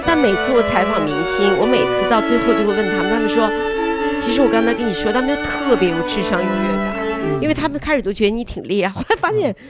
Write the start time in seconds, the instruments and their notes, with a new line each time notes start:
0.00 cello B3, viola B4, violin D5 F#5
0.27 cello A3
0.53 cello G#3, violin E5
1.06 cello A#3, viola F#4, violin C#5 F#5
1.61 cello B3, violin B4 D5
2.13 cello C#4, viola E4, violin A4 E5
2.65 cello D4, viola D4, violin F#5
3.18 violin A5
3.72 cello C#4, viola E4
3.99 viola D4
4.26 viola E4
4.51 violin G5
4.78 viola D4, cello D4, violin F#5
5.58 cello C#4
5.87 cello B3, violin B4
6.11 cello A3
6.36 cello G3, violin E5
6.90 cello A3, viola C#4, violin A4
7.20 violin G4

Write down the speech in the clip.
但每次我采访明星，我每次到最后就会问他们，他们说。其实我刚才跟你说，他们就特别有智商优越感，因为他们开始都觉得你挺厉害， 后来发现